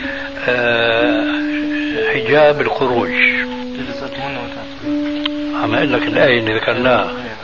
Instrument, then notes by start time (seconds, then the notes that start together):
tuba
0.00 C#4
0.98 D4
1.92 A3
2.90 B3
3.83 C#4
4.83 D4
6.26 C#4
6.79 B3